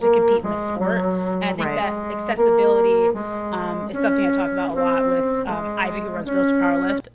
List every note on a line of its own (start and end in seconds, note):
0.00 0.39 A#3
0.43 0.79 G#3
0.79 1.57 F#3
1.58 2.36 G#3
2.36 3.13 A#3
3.13 3.91 G#3
3.92 4.70 C#4
4.74 5.46 C4
5.46 6.24 G#3
6.24 7.00 C#4